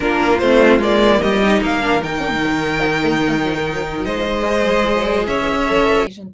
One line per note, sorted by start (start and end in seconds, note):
0.00 0.41 A#3
0.00 0.38 D4
0.00 1.20 F4
0.00 0.38 A#4
0.38 0.78 A3
0.38 0.80 C4
0.38 0.79 C5
0.78 1.19 G#3
0.78 1.41 A#3
0.78 1.22 D5
1.20 1.61 G3
1.20 1.61 G4
1.20 1.62 D#5
1.42 1.81 D#4
1.61 2.01 A#3
1.61 4.05 A#4
1.61 2.02 F5
1.81 2.01 D4
2.02 4.05 D#3
2.02 4.45 D#4
2.02 4.04 G5
4.04 5.27 G#3
4.04 5.27 C5
4.04 5.26 D#5
4.46 5.67 G#4
5.27 6.07 C#4
5.27 6.07 C#5
5.27 6.07 E5
5.67 6.07 A4